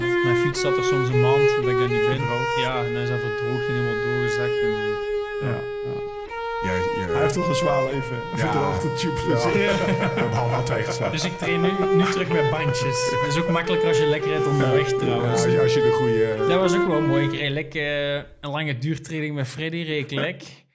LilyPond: \new Staff \with { instrumentName = "violin" } { \time 4/4 \tempo 4 = 110 f'4 fis'4 gis'4 fis'8 gis'8 | ais'4 gis'2.~ | gis'2.~ gis'8 ais'8~ | ais'4 gis'8 c''4 ais'4.~ |
ais'1~ | ais'4 g'4. a'8 b'4~ | b'4 a'4 g'2 | a'2 g'8 f'8 e'4 | }